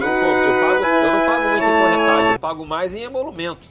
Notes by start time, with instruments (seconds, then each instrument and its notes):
0.00 bassoon D#4, horn F#4, violin B4, trumpet F#5
0.81 bassoon E4, horn E4, trumpet G#5
1.58 bassoon A3, violin C#5, trumpet A5
1.96 trumpet G#5
2.17 trumpet A5